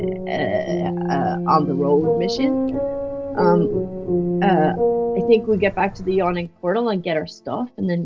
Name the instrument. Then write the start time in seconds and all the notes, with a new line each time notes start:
tuba
0.00 F#3
0.66 F3
2.03 A#3
2.37 C4
2.73 C#4
3.35 G#3
3.72 F#3
4.06 F3
4.76 A#3